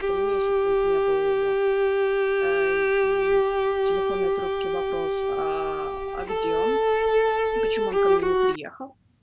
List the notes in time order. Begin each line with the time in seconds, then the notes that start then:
0.00 G4
6.28 A4
7.92 G4
8.22 F#4